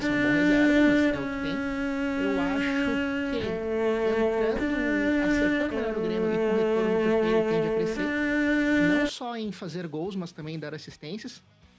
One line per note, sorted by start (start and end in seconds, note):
0.00 1.13 D4
1.13 3.40 C#4
3.42 4.55 A3
4.58 5.70 D4
5.70 7.96 A3
7.96 9.09 D4